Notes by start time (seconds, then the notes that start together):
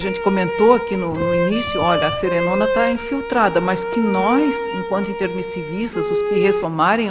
0.00 A#4
1.15 C5
1.51 D5
2.23 C5
2.95 A#4
5.93 G#4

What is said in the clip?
gente comentou aqui no, no início, olha, a serenona está infiltrada, mas que nós, enquanto intermissivistas, os que ressomarem